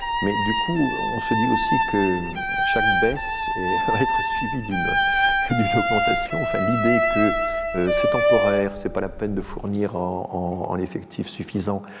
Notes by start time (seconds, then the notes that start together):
0.00 A#5
0.75 A5
2.35 G5
3.16 A5
4.70 G5
5.49 F5
6.30 E5
7.86 D5